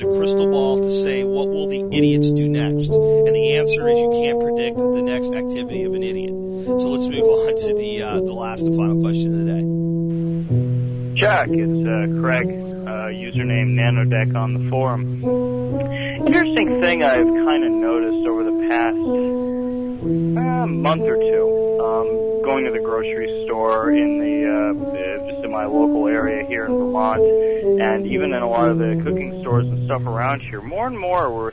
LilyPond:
\new Staff \with { instrumentName = "tuba" } { \time 4/4 \tempo 4 = 63 g2 d4 a4 | ais4 b4 fis4 b8 a8 | gis8 fis8 e2 b,4 | e4 fis4 b,2 |
b8 cis'8 dis'8 b8 e'2 | b4 e4 a2~ | a4 d'4 cis'4 d'8 cis'8 | b8 a8 g8 fis8 e8 fis8 b,4 | }